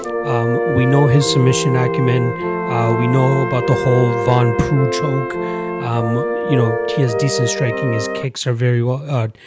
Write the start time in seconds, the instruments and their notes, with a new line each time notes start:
0.00 tuba A#3, trombone A#3, horn F4, trumpet D5
1.20 tuba E3, horn G4, trumpet C5
2.35 tuba F3, trombone A3, horn F4
3.56 tuba G3, trombone A#3
4.72 tuba A3, trombone C4
5.31 tuba F3, trombone A3
5.91 trombone A#3, tuba A#3, trumpet D5
6.48 tuba A3
7.06 tuba G3, horn A#4, trumpet D#5
7.67 trombone C4